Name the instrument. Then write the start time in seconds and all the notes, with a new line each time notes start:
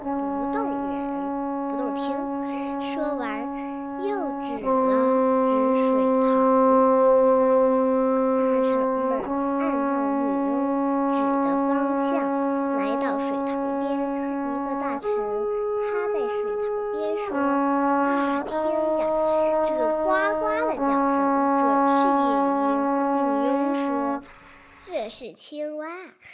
trombone
0.00 C#4
4.62 C4
9.25 C#4
15.02 G#4
17.30 C#4
18.46 D#4
20.76 C#4